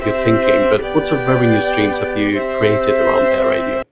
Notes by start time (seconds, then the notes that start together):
0.00 C4 G4 C5 E5
0.81 B3 D5 G5
2.32 C4 C5 E5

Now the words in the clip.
your thinking. But what sort of revenue streams have you created around Bear Radio?